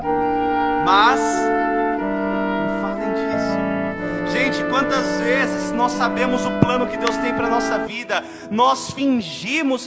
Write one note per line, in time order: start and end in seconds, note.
0.00 1.02 A#3
0.00 2.95 D4
0.00 1.00 A#4
0.00 0.98 G5
1.01 1.99 A3
1.01 1.97 A4
1.01 1.97 F5
1.97 2.98 G3
1.97 2.95 A#4
1.97 3.94 E5
2.95 3.46 A3
2.95 3.94 C#4
2.95 5.91 A4
3.46 3.95 G3
3.95 4.94 F3
3.95 6.90 D4
3.95 5.94 D5
4.94 5.91 F#3
5.91 6.89 G3
5.91 6.89 B4
5.91 7.87 E5
6.92 7.87 A3
6.92 7.87 C#4
6.92 7.41 A4
7.42 7.87 G4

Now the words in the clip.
Mas não falem disso. Gente, quantas vezes nós sabemos o plano que Deus tem para nossa vida, nós fingimos